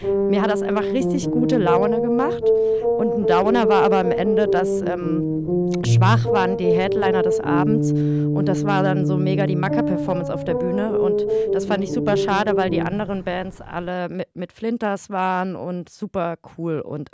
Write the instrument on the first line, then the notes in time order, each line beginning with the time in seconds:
tuba
0.01 G3
0.99 F3
1.22 D#3
1.64 A#3
2.41 A3
2.81 A#3
3.21 A3
3.42 G3
3.61 A3
4.02 A#3
4.23 A3
4.43 G3
4.82 F3
5.01 D#3
5.46 F3
5.84 A#2
6.24 A#3
6.61 A3
6.86 G3
7.02 A3
7.44 D3
9.68 D4
10.06 C#4
10.47 B3
10.88 G#3
11.26 A3
11.46 G3
11.68 F#3
11.88 D3
12.09 G3
12.29 F#3
12.46 G3
12.68 E3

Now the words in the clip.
mir hat das einfach richtig gute Laune gemacht. Und ein Downer war aber am Ende, dass ähm, Schwach waren die Headliner des Abends und das war dann so mega die Macker-Performance auf der Bühne und das fand ich super schade, weil die anderen Bands alle mit, mit Flinters waren und super cool und